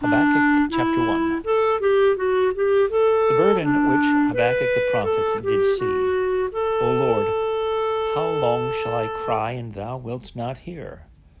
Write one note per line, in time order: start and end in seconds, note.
0.01 0.69 D4
0.69 1.41 E4
1.44 1.80 A4
1.80 2.16 G4
2.16 2.52 F#4
2.54 2.89 G4
2.89 3.61 A4
3.61 4.33 D4
4.33 5.03 B4
5.03 5.39 A4
5.43 5.77 G4
5.77 6.49 F#4
6.52 9.40 A4